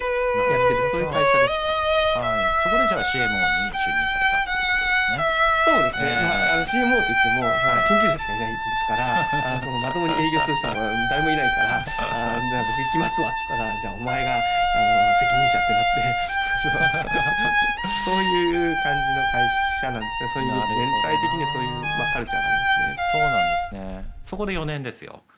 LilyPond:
\new Staff \with { instrumentName = "violin" } { \time 4/4 \tempo 4 = 81 b'4. cis''8 dis''4 e''4 | fis''4 g''4 fis''4 e''4 | fis''4 g''4 e''4 a''4~ | a''4 ais''4. g''4. |
a''2. f''4~ | f''2 g''4 gis''4 | ais''4 g''2 ais''4~ | ais''4. gis''8 g''4 f''4 | }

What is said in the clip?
やってるそういう会社でした。はい、そこでじゃあ CMO に就任されたっていうことですね。そうですね。えー、まあ、あの CMO といっても、その研究者しかいないんですから、はい、あそのまともに営業する人も 誰もいないから、あじゃあ僕行きますわっつったら、じゃあお前があの責任者ってなって、そういう感じの会社なんですね。そういう全体的にそういうまあカルチャーがありますね。そうなんですね。そこで4年ですよ。